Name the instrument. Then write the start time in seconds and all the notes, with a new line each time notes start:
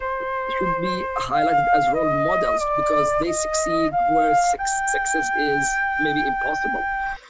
flute
0.00 C5
1.30 F5
1.94 D#5
2.58 D5
3.25 D#5
3.91 F5
4.57 G5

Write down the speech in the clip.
should be highlighted as role models because they succeed where success is maybe impossible.